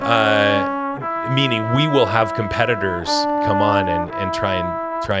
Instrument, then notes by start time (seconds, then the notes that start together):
trombone
0.00 C#4
1.00 E4
3.06 D4
4.08 E4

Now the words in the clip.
uh, meaning we will have competitors come on and and try and try